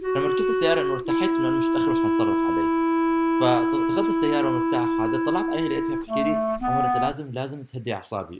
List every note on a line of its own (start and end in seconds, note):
0.00 1.05 F#4
1.05 6.05 E4
6.06 6.59 A3
6.59 7.12 B3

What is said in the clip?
لما ركبت السيارة إنه ارتحيت إنه أنا مش متأخر مش حتصرف علي. فدخلت السيارة ومرتاح هذا طلعت عليها لقيتها بتحكي لي عمر أنت لازم لازم تهدي أعصابي